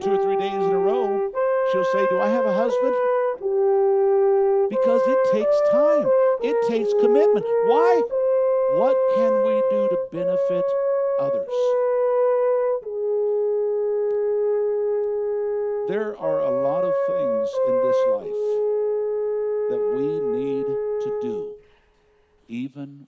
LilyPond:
\new Staff \with { instrumentName = "horn" } { \time 4/4 \tempo 4 = 89 g'2 c''2 | b'4 g'2 c''4 | d''4 c''8 ais'8 gis'4 ais'4 | c''2. cis''4~ |
cis''4 b'2 gis'4~ | gis'1 | cis''2 c''4 gis'4~ | gis'1 | }